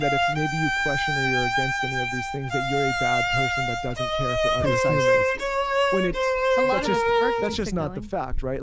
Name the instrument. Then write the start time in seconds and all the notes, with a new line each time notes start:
violin
0.00 F5
0.35 G5
2.49 F5
3.96 D#5
4.64 C5
5.39 C#5
6.13 C5
6.83 A#4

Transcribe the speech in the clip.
that if maybe you question or you're against any of these things, that you're a bad person that doesn't care for other Precisely. humans. When it's A lot That's of just- it's virtue that's just not the fact, right?